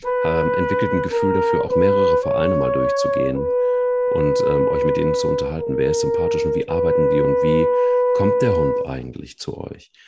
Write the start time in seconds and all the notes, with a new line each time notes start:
0.03 B4
1.11 A#4
1.69 B4
2.22 C#5
3.34 B4
5.57 A#4
6.67 B4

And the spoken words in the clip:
ähm, entwickelt ein Gefühl dafür, auch mehrere Vereine mal durchzugehen und ähm, euch mit denen zu unterhalten. Wer ist sympathisch und wie arbeiten die und wie kommt der Hund eigentlich zu euch?